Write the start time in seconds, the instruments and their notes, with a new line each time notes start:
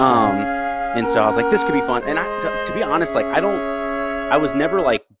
0.00 clarinet C#4, bassoon C#4, oboe G#4, flute F5
0.99 bassoon A#3, oboe A#4, flute F#5
2.00 bassoon G#3, clarinet G#4, oboe C5, flute D#5
3.01 bassoon C#4, oboe C#5, flute E5